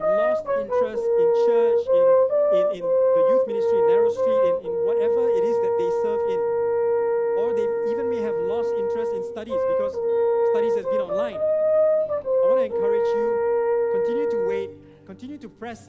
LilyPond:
\new Staff \with { instrumentName = "horn" } { \time 4/4 \tempo 4 = 130 dis''4 cis''8 b'8 ais'2 | c''4 d''4 c''4. ais'8~ | ais'4 c''4 ais'2~ | ais'1~ |
ais'1~ | ais'8 c''4 ais'2 c''8 | d''8 dis''4.~ dis''16 d''16 c''4 ais'8~ | ais'1 | }